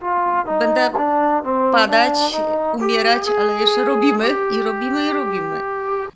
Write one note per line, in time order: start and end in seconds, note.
0.00 0.45 F4
0.45 0.92 D#4
0.96 1.43 D4
1.43 1.87 C4
1.87 2.31 D4
2.31 2.78 D#4
2.80 3.25 G4
3.25 4.19 G#4
4.21 6.09 G4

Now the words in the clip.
będę padać, umierać, ale jeszcze robimy i robimy i robimy.